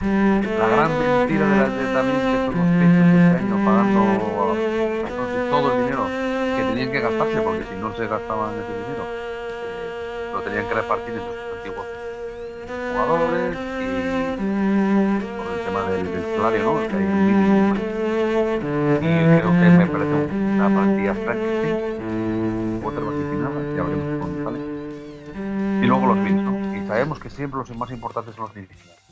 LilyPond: \new Staff \with { instrumentName = "cello" } { \time 4/4 \tempo 4 = 71 g8 a8 b8 g8 c'4 f4 | g4 a4 b4 c'4 | a4 ais2.~ | ais2. b4 |
c'4 g4 ais4 a4 | g4 a4 d8 e8 f8 d8 | g4 a4 a,4 d4~ | d2 g2 | }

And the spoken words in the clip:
la gran mentira de, la, también que son los Patriots este año pagando todo el dinero que tenían que gastarse, porque si no se gastaban ese dinero, eh, lo tenían que repartir entre sus antiguos jugadores y por el tema del, salario, ¿no? El que hay un mínimo y un más. Y creo que me parece una plantilla Frankenstein, quarterback y nada, ya veremos dónde sale. Y luego los Bills, ¿no? Y sabemos que siempre los más importantes son los divisionales.